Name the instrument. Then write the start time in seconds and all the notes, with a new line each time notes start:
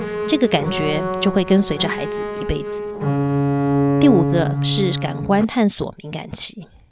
double bass
0.00 G#3
0.64 F#3
1.82 G#3
3.01 C#3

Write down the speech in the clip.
这个感觉就会跟随着孩子一辈子。第五个是感官探索敏感期，